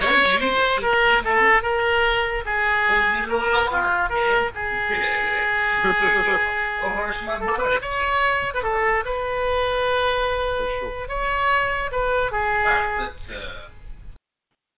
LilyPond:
\new Staff \with { instrumentName = "oboe" } { \time 4/4 \tempo 4 = 146 cis''4 c''4 ais'4 a'4 | ais'2 gis'2 | ais'4 f'4 ais'4 gis'4~ | gis'1~ |
gis'2 a'8 b'8 cis''4~ | cis''8. b'16 a'4 b'2~ | b'2. cis''4~ | cis''4 b'4 gis'2 | }